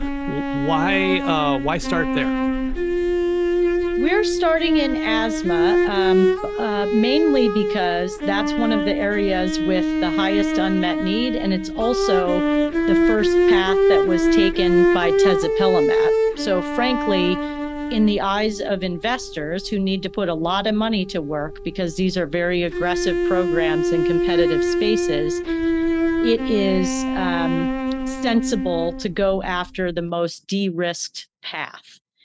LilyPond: \new Staff \with { instrumentName = "viola" } { \time 4/4 \tempo 4 = 66 cis'2 c'4 f'4~ | f'4 dis'4 f'8 fis'8 gis'4~ | gis'4 d'4 dis'2~ | dis'4 g'8 d'8 e'8 f'8 g'8 e'8 |
f'8 g'8 a'4 d'2 | g'1~ | g'4 f'2. | e'4 c'2. | }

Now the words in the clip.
Why? Uh, why start there? We're starting in asthma um, uh, mainly because that's one of the areas with the highest unmet need. And it's also the first path that was taken by tezepelumab. So, frankly, in the eyes of investors who need to put a lot of money to work because these are very aggressive programs in competitive spaces, it is um, sensible to go after the most de risked path.